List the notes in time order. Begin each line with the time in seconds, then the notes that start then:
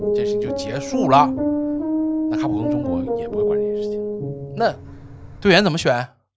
0.00 G#3
0.47 C#4
0.90 C4
1.37 D4
1.79 D#4
2.62 D4
2.83 C4
3.07 A#3
3.31 G#3
4.20 C#3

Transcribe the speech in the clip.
这件事情就结束了。那卡普空中国也不会管这件事情。那队员怎么选？